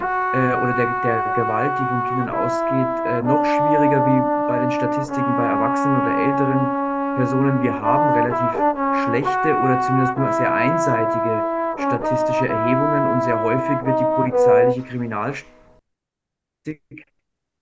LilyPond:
\new Staff \with { instrumentName = "trombone" } { \time 4/4 \tempo 4 = 130 fis'1~ | fis'4 e'2 d'4~ | d'2. cis'4~ | cis'1~ |
cis'4 d'4 e'8 d'8 cis'4 | fis'2 e'2~ | e'4. cis'8 dis'4 e'4~ | e'2 dis'4 b4 | }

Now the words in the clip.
äh, oder der, der Gewalt, die von Kindern ausgeht, äh, noch schwieriger wie bei den Statistiken bei Erwachsenen oder älteren Personen. Wir haben relativ schlechte oder zumindest nur sehr einseitige statistische Erhebungen und sehr häufig wird die polizeiliche Kriminalstatistik